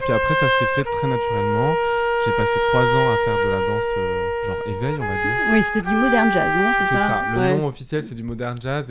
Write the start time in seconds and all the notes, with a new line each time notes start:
0.00 C5
0.84 A#4
4.99 G#4
5.84 G4